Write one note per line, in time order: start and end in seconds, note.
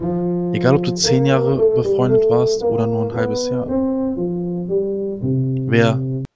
0.00 1.01 F3
1.03 1.55 A#3
1.57 1.83 A3
1.83 2.08 G3
2.08 2.60 A3
2.60 3.13 A#3
3.14 3.66 B3
3.68 4.16 C4
4.16 4.68 F3
4.68 5.20 G3
5.22 6.25 C3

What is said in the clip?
Egal, ob du zehn Jahre befreundet warst oder nur ein halbes Jahr. Wer